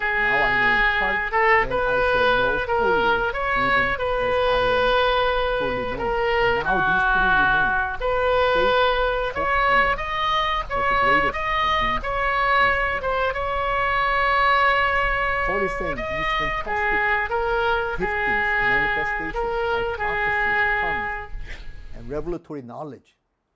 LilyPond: \new Staff \with { instrumentName = "oboe" } { \time 4/4 \tempo 4 = 90 gis'2 a'8 b'4. | ais'4 cis''4 b'2~ | b'4 ais'4 fis'2 | b'2 cis''4 dis''4 |
cis''4 dis''4 cis''4. c''8 | cis''1 | dis''4 gis'4 ais'4 gis'4~ | gis'4 ais'4 gis'2 | }